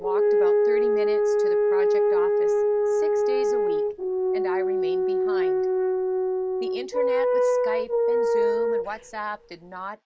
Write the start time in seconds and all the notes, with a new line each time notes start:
0.00 G#4
3.98 F#4
6.92 B4
7.89 A#4